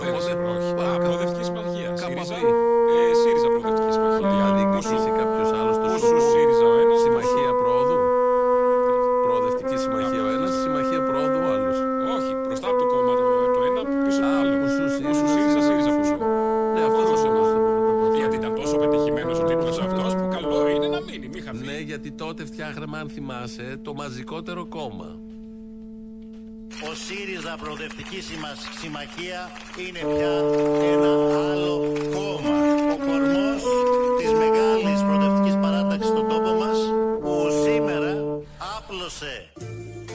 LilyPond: \new Staff \with { instrumentName = "bassoon" } { \time 4/4 \tempo 4 = 50 f2 ais4 a8 g8 | a4 ais4 b2 | c'2~ c'8 b4 cis'8~ | cis'8 d'4 a2 d8 |
e8 fis8 d8 a2~ a8~ | a1~ | a4 d2 d'8 cis'8 | b8 a8 g4 a4 d4 | }